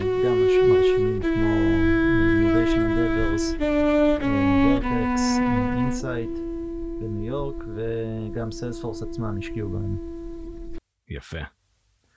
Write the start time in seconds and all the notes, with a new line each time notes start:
0.00 F#4
1.22 E4
3.59 D4
4.20 C#4
4.82 B3
5.99 E4